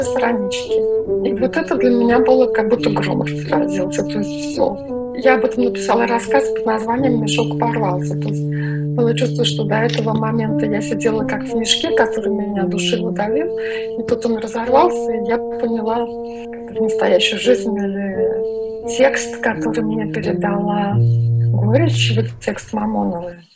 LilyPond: \new Staff \with { instrumentName = "tuba" } { \time 4/4 \tempo 4 = 86 b4 a8 g8 fis8 g8 a4 | d4 d'4. cis'8 b8 a8 | g4 a4 d2~ | d2. d'4 |
c'8 ais8 a8 g8 f4 a4~ | a4 ais2. | a4 g4 a4 ais4 | dis4 f4 ais,2 | }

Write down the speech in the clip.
странички. И вот это для меня было как будто гром разразился. То есть все. Я об этом написала рассказ под названием «Мешок порвался». То есть было чувство, что до этого момента я сидела как в мешке, который меня душил и давил. И тут он разорвался, и я поняла настоящую жизнь или текст, который мне передала Горечь, текст Мамоновой,